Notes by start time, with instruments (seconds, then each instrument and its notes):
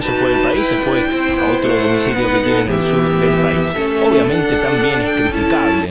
0.00 cello D#4, viola F#4, violin B4 A5
0.55 cello E4, viola E4, violin G5
0.84 cello D4
1.10 cello C4, violin C5
1.36 cello B3
1.61 cello A3, violin F#5
2.13 cello B3, viola D#4, violin B4
2.43 violin A4
2.66 cello E3, viola B3, violin G4 E5
3.73 cello A3, viola C#4, violin A4
4.27 viola D4, cello D4, violin F#5
5.06 violin G5
5.30 cello C#4, viola E4, violin A5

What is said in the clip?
se fue del país, se fue a otro domicilio que tiene en el sur del país. Obviamente también es criticable,